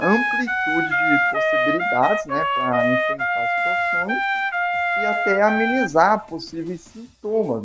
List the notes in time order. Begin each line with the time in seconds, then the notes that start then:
0.00 G#5
0.46 F#5
0.90 F5
1.33 D#5
1.79 F5
2.02 D#5
2.29 C#5
2.72 D#5
3.19 F5
4.08 G5
4.51 F5
5.46 G5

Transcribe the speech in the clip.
amplitude de possibilidades, né, para enfrentar situações e até amenizar possíveis sintomas,